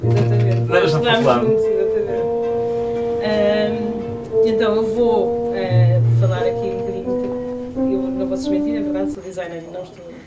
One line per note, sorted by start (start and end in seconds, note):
0.01 0.69 A#2
0.69 1.38 A#3
1.39 2.06 A3
2.06 4.30 A#3
4.30 4.99 A3
5.01 5.69 A#3
5.69 6.35 A#2
6.35 7.04 A#3
7.04 7.73 B3
7.75 8.43 C4
8.43 9.12 D4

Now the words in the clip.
Exatamente. Não, já falado. Exatamente. Um, então eu vou uh, falar aqui um bocadinho. Eu não vou desmentir, é verdade, sou designer e não estou,